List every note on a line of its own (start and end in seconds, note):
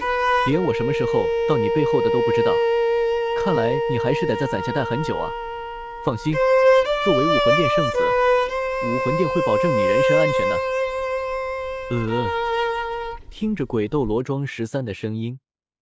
0.00 0.52 B4
0.52 6.30 A#4
6.33 6.85 C5
6.85 7.94 D5
7.94 8.49 B4
8.49 12.07 C5
12.07 13.17 A#4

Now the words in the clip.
连我什么时候到你背后的都不知道，看来你还是得在伞下待很久啊！放心，作为武魂殿圣子，武魂殿会保证你人身安全的。呃，听着鬼斗罗庄十三的声音，